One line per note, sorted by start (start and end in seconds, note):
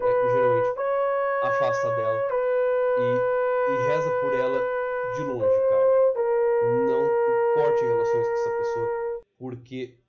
0.00 0.76 B4
0.76 2.30 C#5
2.30 5.38 B4
5.39 6.15 C5
6.15 9.23 A#4